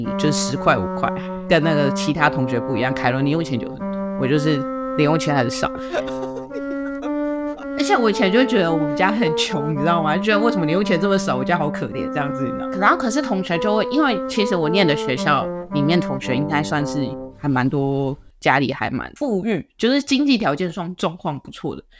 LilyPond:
\new Staff \with { instrumentName = "bassoon" } { \time 4/4 \tempo 4 = 111 g4 fis2 g4 | c2. g4 | c'2. c4 | cis'4 d'4 cis'4 a4 |
d'4 ais8 a8 g4 d'4 | g2 c'2~ | c'4 b4 c'8 b8 a4 | g8 f8 g4 g,4 c4 | }